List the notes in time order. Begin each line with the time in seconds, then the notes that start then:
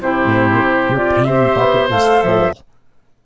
0.00 C3 E4 G4 C5
0.94 F4 D5
1.24 C4 G4 C5 E5
1.57 B3
1.89 A3 A4 F5
2.22 F3 E5